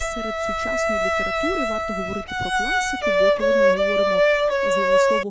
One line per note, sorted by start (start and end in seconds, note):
0.00 2.25 E5
2.27 3.01 F#5
3.01 3.39 D5
3.39 3.76 C#5
3.76 4.49 D5
4.49 5.23 C#5